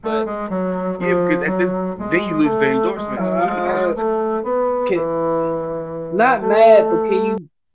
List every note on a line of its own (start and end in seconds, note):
0.03 0.25 A3
0.25 0.49 G#3
0.49 0.98 F#3
0.99 1.46 F3
1.46 1.95 F#3
1.99 2.43 G#3
2.43 2.92 A3
2.95 3.18 G#3
3.18 3.42 F#3
3.46 3.95 G#3
3.95 4.43 A3
4.43 4.92 B3
4.94 6.40 E3
6.40 7.38 A3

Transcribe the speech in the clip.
But Yeah, because at this, then you lose the endorsements. Uh, can, not mad, but can you,